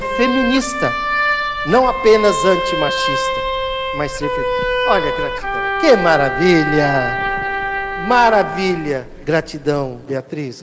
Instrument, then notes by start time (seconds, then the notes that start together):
oboe
0.00 C5
0.61 D5
1.81 C5
4.21 B4
5.42 G4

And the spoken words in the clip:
feminista, não apenas antimachista, mas ser. Olha, gratidão. Que maravilha! Maravilha. Gratidão, Beatriz,